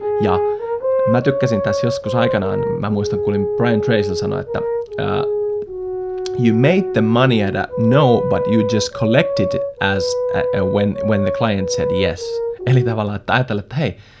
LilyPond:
\new Staff \with { instrumentName = "horn" } { \time 4/4 \tempo 4 = 148 gis'4. ais'8 c''4 cis''4~ | cis''4 c''4 ais'4 gis'4~ | gis'2. ais'4 | gis'2 fis'2~ |
fis'2. b'4~ | b'2 cis''2 | b'2. cis''4~ | cis''8 b'4. ais'4 fis'4 | }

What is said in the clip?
Ja mä tykkäsin tässä joskus aikanaan, mä muistan kuulin Brian Tracy sanoa, että uh, you made the money at a no, but you just collected as a, a when, when the client said yes. Eli tavallaan, että ajatella, että hei,